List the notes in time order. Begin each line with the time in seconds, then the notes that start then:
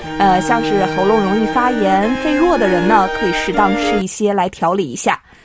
0.00 D#3 D#4 A#4 G5
1.52 D4
1.99 C4 C5 G#5
2.52 D4 F4 A#4
3.00 D#4 G5
3.52 A#3 D4 F5
3.80 G#4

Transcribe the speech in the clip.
呃，像是喉咙容易发炎、肺弱的人呢，可以适当吃一些来调理一下。